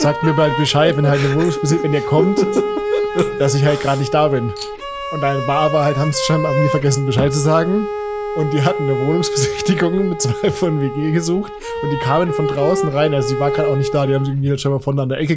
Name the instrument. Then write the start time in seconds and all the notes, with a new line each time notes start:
violin
0.00 A#4
0.69 G#4
4.80 C#5
6.13 C5
6.83 G#4
11.62 A#4
12.26 G#4
12.59 G4
12.96 G#4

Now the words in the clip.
sagt mir bald Bescheid, wenn halt eine Wohnungsbesichtigung, wenn ihr kommt, dass ich halt gerade nicht da bin. Und dann war aber halt, haben sie scheinbar mir vergessen, Bescheid zu sagen. Und die hatten eine Wohnungsbesichtigung mit zwei von WG gesucht und die kamen von draußen rein. Also die war gerade auch nicht da, die haben sie irgendwie halt schon mal von an der Ecke